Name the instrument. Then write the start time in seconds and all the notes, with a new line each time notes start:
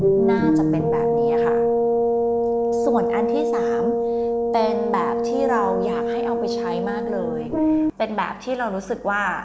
tuba
0.00 G3
0.38 D#3
0.78 A#3
7.52 D#4